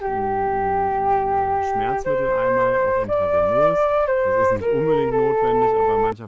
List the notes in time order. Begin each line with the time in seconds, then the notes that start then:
0.00 G4
2.04 C5
3.07 D5
4.07 C5
4.60 A#4
5.11 A4